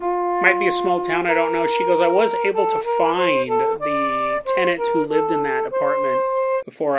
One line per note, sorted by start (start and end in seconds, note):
0.00 1.23 F4
1.27 2.52 A#4
2.52 2.82 A4
2.82 3.14 A#4
3.16 3.46 C5
3.46 3.77 A4
3.79 4.42 D5
4.44 4.75 C5
4.75 5.06 A#4
5.06 5.70 A4
5.70 6.63 C5